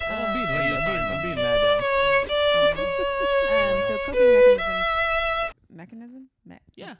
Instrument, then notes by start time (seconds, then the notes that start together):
violin
0.00 E5
1.36 D5
1.79 C#5
2.28 D5
2.75 C#5
4.13 B4
4.57 E5